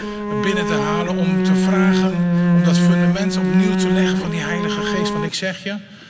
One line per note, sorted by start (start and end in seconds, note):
0.00 1.05 G#3
1.07 2.11 F#3
2.11 3.14 F3
3.14 4.19 F#3
4.24 5.29 G#3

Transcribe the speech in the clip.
binnen te halen. Om te vragen om dat fundament opnieuw te leggen van die Heilige Geest. Want ik zeg je,